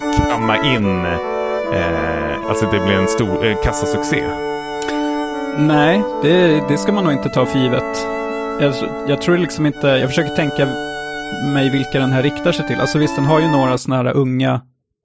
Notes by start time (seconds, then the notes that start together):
0.00 D4 A4 F#5
0.39 C#4 E4 E5
0.81 B3 F#4 B4 D5
1.21 A3
1.60 G#3 E4
2.41 A3 A4 C#5
3.22 D3 D4 F#5
4.86 D4
5.31 C#4
5.69 B3 B4
6.10 A3
6.48 G3 E5
7.28 A3 C#4 A4
9.71 D3 D4 F#5
12.16 D4
12.56 G5
12.95 C#4 E4 A5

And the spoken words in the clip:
kamma in Eh, alltså det blir en stor eh, kassasuccé. Nej, det, det ska man nog inte ta för givet. Jag, jag tror liksom inte, jag försöker tänka mig vilka den här riktar sig till. Alltså visst, den har ju några sådana här unga,